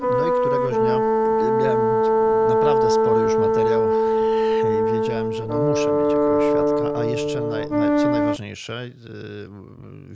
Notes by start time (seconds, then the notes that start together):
0.00 B3
0.69 A3
5.48 D3
7.69 D4